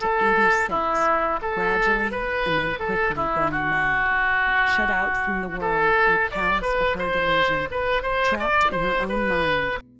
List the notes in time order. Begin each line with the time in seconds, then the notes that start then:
0.00 A4
0.69 E4
1.41 A4
2.11 B4
2.79 A4
3.16 E4
3.50 F#4
5.60 A4
6.31 D5
6.62 B4
6.98 C5
7.71 B4
8.02 C5
8.39 D5
8.71 C5
9.09 B4